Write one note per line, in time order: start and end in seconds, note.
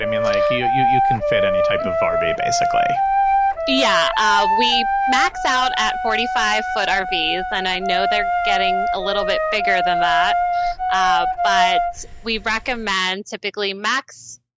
0.00 0.59 D5
0.59 1.18 G5
1.19 1.77 D5
1.77 2.36 E5
2.36 2.94 F5
2.94 3.53 G5
3.55 4.12 E5
4.12 4.71 A5
4.71 5.29 G5
5.32 7.79 F#5
7.79 8.97 F5
8.98 9.57 D#5
9.57 10.75 F5
10.76 11.34 F#5
11.35 11.94 F5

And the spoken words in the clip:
I mean, like you you you can fit any type of RV basically. Yeah, uh, we max out at 45 foot RVs, and I know they're getting a little bit bigger than that. Uh, but we recommend typically max